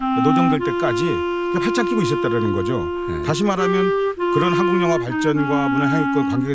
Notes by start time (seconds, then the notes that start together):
0.00 C4
0.58 F4
3.56 G4
4.17 F4
5.06 D#4
5.32 C#4